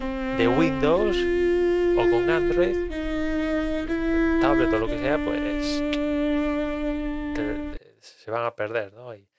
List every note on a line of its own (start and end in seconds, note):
0.00 0.95 C4
0.96 2.89 F4
2.89 3.86 D#4
3.88 4.84 E4
4.85 7.76 D4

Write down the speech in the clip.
de Windows o con Android, tablet o lo que sea, pues se van a perder, ¿no?